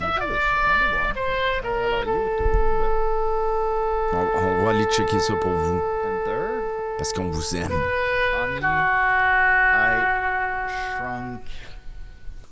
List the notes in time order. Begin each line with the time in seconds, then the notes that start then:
0.00 E5
0.20 D5
1.15 C5
1.63 A#4
2.05 A4
7.69 B4
8.61 F#4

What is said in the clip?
Sais pas de ça. On va aller voir. Euh, alors, YouTube, On, on va aller checker ça pour vous. Enter, Parce qu'on vous aime. Honey, I Shrunk